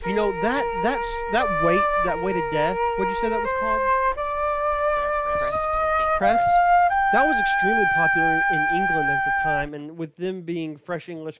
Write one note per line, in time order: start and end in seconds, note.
0.02 1.39 A#4
1.39 2.07 D5
2.07 3.45 A#4
3.45 4.13 C5
4.16 5.50 D5
5.50 6.19 D#5
6.20 6.89 F5
6.89 9.65 G5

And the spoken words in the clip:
You know that that's that weight that weight of death. What'd you say that was called? Pre- press, pressed, being Pressed? pressed. That was extremely popular in England at the time, and with them being fresh English